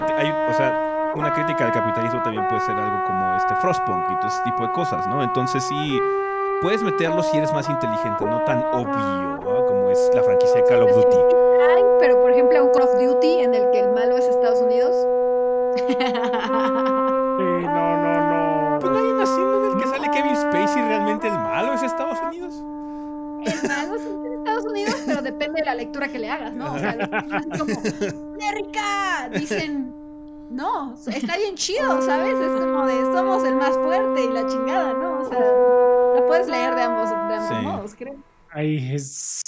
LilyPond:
\new Staff \with { instrumentName = "trombone" } { \time 4/4 \tempo 4 = 51 dis'4 e'4 fis'2~ | fis'4 g'4 dis'8 e'8 dis'8 cis'8 | b1~ | b2 c'4 d'4 |
c'4 d'4 e'4 d'4~ | d'1~ | d'2. c'4~ | c'2 b4 e'4 | }